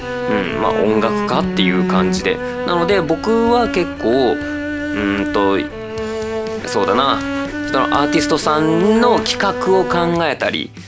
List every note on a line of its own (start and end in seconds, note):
0.00 0.44 B3
0.47 0.86 A3
0.86 1.30 G#3
1.32 2.19 F#3
2.19 3.08 B3
3.09 3.97 C#4
3.97 5.70 D4
5.70 6.59 A3
6.64 7.04 B3
7.04 7.48 C#4
7.50 8.39 D4
8.41 9.24 A3
9.24 10.13 B3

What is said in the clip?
うん、まあ音楽家っていう感じで。なので僕は結構、うんと、そうだな、人のアーティストさんの企画を考えたり、